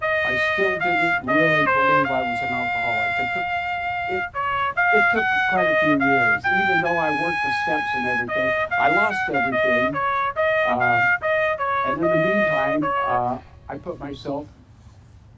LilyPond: \new Staff \with { instrumentName = "trumpet" } { \time 4/4 \tempo 4 = 145 dis''2 f''4 dis''4 | c''4 f''2.~ | f''2~ f''8 cis''4 f''8~ | f''8 fis''4 dis''4 f''4 g''8~ |
g''8 gis''2.~ gis''8 | dis''4 f''4 fis''8 f''8 dis''4 | cis''4 dis''4 f''4 dis''4 | cis''4 dis''2 cis''4 | }